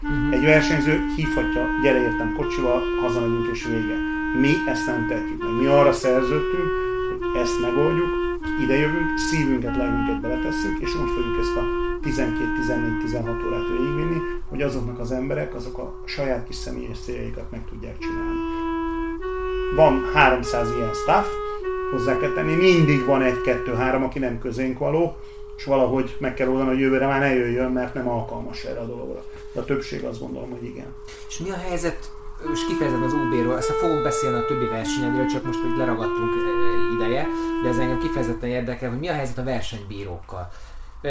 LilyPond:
\new Staff \with { instrumentName = "clarinet" } { \time 4/4 \tempo 4 = 50 d'4 dis'4 f'4 dis'4~ | dis'8 f'8 fis'4 f'4 dis'4 | cis'8 dis'8 f'4 dis'4 f'4 | fis'2. e'4 |
fis'4 gis'4 fis'2 | gis'1~ | gis'2. e'4 | a'4 d'8 e'8 f'4 e'4 | }